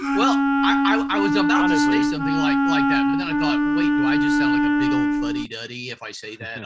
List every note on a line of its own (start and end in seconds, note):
0.00 1.09 C#4
1.10 2.16 D4
2.16 3.25 C#4
3.26 5.44 D4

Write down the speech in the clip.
Well, I, I I was about Honestly. to say something like like that, but then I thought, wait, do I just sound like a big old fuddy duddy if I say that?